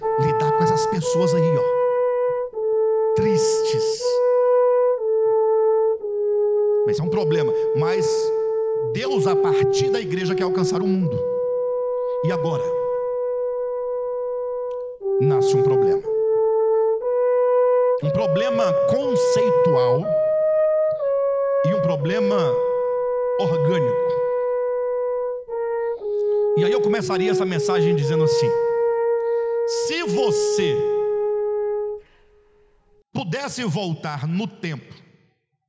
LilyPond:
\new Staff \with { instrumentName = "horn" } { \time 4/4 \tempo 4 = 60 a'4 b'4. a'4. | b'4 a'4 gis'4 a'4~ | a'4 g'4 fis'4 b'4~ | b'2. g'4 |
a'4 b'4 cis''4 b'4 | dis''4 cis''4 b'2~ | b'4. ais'8 gis'4 fis'8 gis'8 | ais'2 gis'2 | }